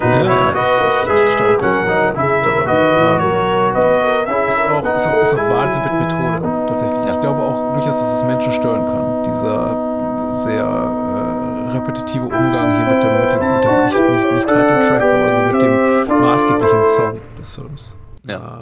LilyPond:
<<
  \new Staff \with { instrumentName = "trumpet" } { \time 4/4 \tempo 4 = 112 b'8 cis''8 dis''4 e''4 fis''4 | e''4 dis''4 cis''4 dis''4 | e''4 fis''4 gis''2 | fis''1~ |
fis''1~ | fis''2. g''4~ | g''4 a''4 g''4 fis''4 | g''4 e''4 d''4 c''4 | }
  \new Staff \with { instrumentName = "horn" } { \time 4/4 fis'4 b'2 ais'4 | gis'8 ais'8 b'4 ais'4 b'8 ais'8 | gis'8 ais'8 b'2.~ | b'1~ |
b'1~ | b'1 | c''2 b'8 cis''8 d''4~ | d''4 c''4 a'2 | }
  \new Staff \with { instrumentName = "trombone" } { \time 4/4 dis'8 e'8 fis'4 gis'4 cis'8 dis'8 | e'4 fis'2. | e'4 dis'4 e'2 | dis'1~ |
dis'1~ | dis'2. e'4~ | e'4. fis'8 g'4 a'4 | g'2 f'4 e'4 | }
  \new Staff \with { instrumentName = "tuba" } { \time 4/4 b,4 b8 ais8 gis4 fis4 | cis4 dis8 e8 fis4 b4 | cis'4 b8 a8 gis8 fis8 e4 | b1~ |
b1~ | b2. e'8 d'8 | c'8 b8 c'8 d'8 e'4 d'8 c'8 | b4 c'4 d'4 a4 | }
>>